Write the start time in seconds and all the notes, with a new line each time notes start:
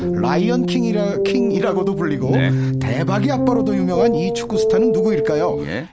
0.00 F3
1.12 G3
2.23 C3
3.35 C4
3.93 A#3
4.51 A3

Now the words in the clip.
라이언 킹이라, 킹이라고도 불리고 네. 대박의 아빠로도 유명한 이 축구 스타는 누구일까요? 예.